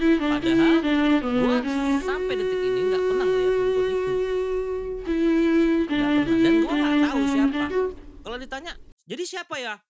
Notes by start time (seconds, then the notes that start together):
0.00 E4
0.19 D4
0.43 E4
0.83 D4
1.21 B3
1.63 C#4
2.01 F#4
5.06 E4
5.89 D4
6.26 E4
6.70 D4
7.10 C#4
7.52 D4
7.70 F#4